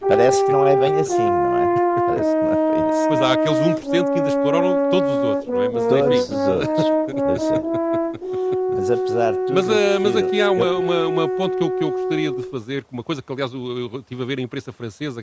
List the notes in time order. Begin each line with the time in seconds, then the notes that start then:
0.01 G4
1.09 F4
2.17 D#4
3.81 C#4
5.46 B3
5.71 A#3
5.99 B3
6.28 C#4
6.55 D#4
7.11 C#4
7.37 D#4
7.61 E4
8.21 F#4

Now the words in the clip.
Parece que não é bem assim, não é? Parece que não é bem assim. Pois há aqueles 1% que ainda exploraram todos os outros, não é? Mas, Todos enfim, os outros. Pois é. Mas apesar de tudo. Mas, ah, mas prefiro- aqui há uma, eu- uma, uma ponto que eu, que eu gostaria de fazer, uma coisa que aliás eu, eu tive a ver em imprensa francesa,